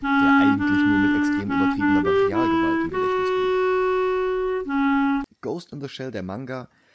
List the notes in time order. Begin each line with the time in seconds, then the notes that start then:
0.02 C#4
0.57 D4
1.46 C#4
1.77 D4
2.03 G4
2.31 E4
2.90 F#4
4.65 C#4